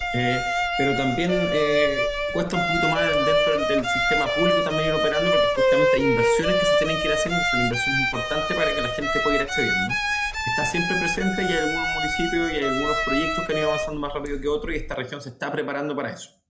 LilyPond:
\new Staff \with { instrumentName = "violin" } { \time 4/4 \tempo 4 = 138 f''2. d''4~ | d''4.~ d''16 f''4 d''4~ d''16~ | d''16 dis''8 f''4 d''4 dis''4 d''16~ | d''8. c''4 ais'4 d''4 dis''16~ |
dis''8. f''4 g''4 dis''4~ dis''16~ | dis''8. e''4 fis''4 gis''4 a''16~ | a''8. gis''4 fis''2~ fis''16~ | fis''4 e''2 dis''4 | }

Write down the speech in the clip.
Eh, pero también eh, cuesta un poquito más dentro del, sistema público también ir operando porque justamente hay inversiones que se tienen que ir haciendo, que son inversiones importantes para que la gente pueda ir accediendo. Está siempre presente y hay algunos municipios y hay algunos proyectos que han ido avanzando más rápido que otros y esta región se está preparando para eso.